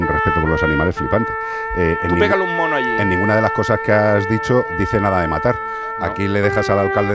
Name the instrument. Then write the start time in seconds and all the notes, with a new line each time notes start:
trumpet
0.00 A4
0.44 A#4
0.96 A4
6.42 G4